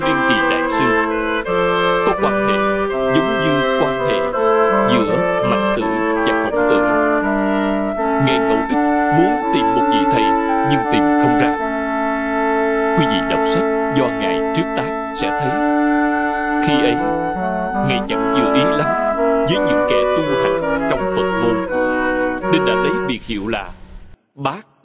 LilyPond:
<<
  \new Staff \with { instrumentName = "flute" } { \time 4/4 \tempo 4 = 83 c''2 d''2 | e''2 c''4 d''4 | cis''4 d''4 e''2 | fis''4 a''4. g''8 fis''4 |
e''1~ | e''4 fis''2.~ | fis''4 cis''8 d''8 e''4 d''4 | cis''8 d''16 e''16 cis''4 b'4 cis''4 | }
  \new Staff \with { instrumentName = "oboe" } { \time 4/4 g'4 a'8 b'8 c''4 b'4 | c''2 e'4 a'8 c''8 | a'8 g'8 f'4 ais'4 a'4~ | a'1~ |
a'1~ | a'1~ | a'4 e'2 fis'8 b'8~ | b'8 ais'16 gis'16 ais'4 fis'4 ais'4 | }
  \new Staff \with { instrumentName = "clarinet" } { \time 4/4 e'2 a'4 g'4~ | g'2 a'2 | e'4 d'2 cis'4 | d'4 e'8 d'8 e'4 d'4 |
cis'1~ | cis'4 d'2. | a8 b8 cis'4 b8 cis'8 d'8 fis'8 | g'8 cis'8 fis'8 e'8 dis'4 fis'4 | }
  \new Staff \with { instrumentName = "bassoon" } { \time 4/4 c'8 b8 a4 f4 g4 | c4 c'8 b8 a8 g8 f8 g8 | a4 ais8 a8 g4 a4 | d'4 cis'2 d'4 |
a1~ | a4 d'2 d8 e8 | fis8 g8 a4 gis8 ais8 b4 | e4 fis4 b,4 fis4 | }
>>